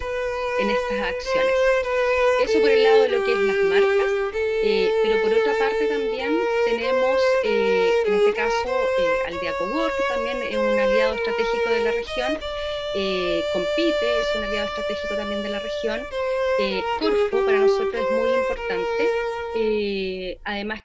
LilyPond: \new Staff \with { instrumentName = "violin" } { \time 4/4 \tempo 4 = 97 b'2 c''4 b'4 | a'4 g'2 a'4~ | a'2 ais'4 c''4 | ais'4 gis'8 ais'8 c''4 cis''4~ |
cis''4 c''4 ais'4. dis''8 | d''1~ | d''2 c''4 ais'8 gis'8 | g'4 c''4 ais'2 | }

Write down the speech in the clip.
en estas acciones. Eso por el lado de lo que es las marcas, eh, pero por otra parte también tenemos, eh, en este caso, eh, Aldeaco Work, que también es un aliado estratégico de la región, eh, Compite es un aliado estratégico también de la región, Corfo para nosotros es muy importante, además